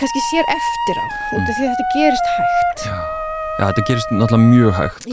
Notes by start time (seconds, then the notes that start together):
0.00 A#5
1.08 G#5
1.64 F#5
2.18 F5
2.74 D#5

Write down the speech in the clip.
kannski sér eftir á út af því að þetta gerist hægt. Já. já, þetta gerist náttúrulega mjög hægt